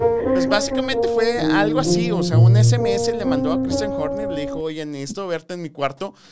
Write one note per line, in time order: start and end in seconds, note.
0.00 0.22 A#3
0.25 0.48 C4
0.48 0.70 C#4
0.70 0.93 C4
0.93 1.37 A#3
1.37 1.83 D#3
1.85 2.31 F3
2.31 2.77 A#2
2.77 3.23 A#3
3.23 3.69 C4
3.69 4.60 C#4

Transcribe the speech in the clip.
Pues básicamente fue algo así, o sea, un SMS le mandó a Christian Horner, le dijo, oye, necesito verte en mi cuarto.